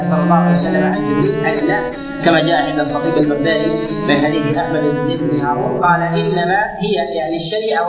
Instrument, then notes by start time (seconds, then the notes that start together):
cello
0.00 F3
0.63 F#3
0.93 G#3
1.26 A3
1.59 B3
1.95 C#4
2.90 B3
3.24 A3
3.89 G#3
4.22 A3
4.54 B3
5.17 B2
5.85 E3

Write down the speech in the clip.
صلى الله عليه وسلم عن جبريل عن الله كما جاء عند الخطيب البغدادي من حديث أحمد بن زيد بن هارون قال إنما هي يعني الشريعة